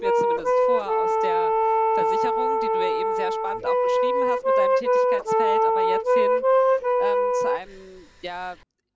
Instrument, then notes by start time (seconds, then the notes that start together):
saxophone
0.00 A#4
0.42 B4
0.85 A4
3.62 B4
4.43 C5
4.82 B4
5.24 A4
6.03 B4
6.41 C5
6.81 B4